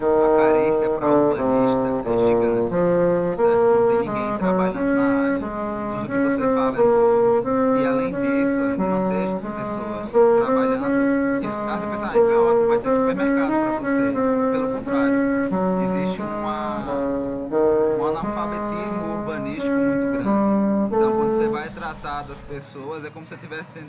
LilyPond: \new Staff \with { instrumentName = "bassoon" } { \time 4/4 \tempo 4 = 89 dis4. d8 c4 ais,4 | f4 ais4 gis8 fis8 cis'4 | gis4 cis'8 c'8 ais4 c'4 | cis'4 fis4 gis4 ais8 c'8 |
cis'4 gis4 ais4 c'8 cis'8 | dis'8 cis'8 c'4 cis'4 fis4 | gis4 cis4 dis4 gis4~ | gis4 cis'4 g4 a4 | }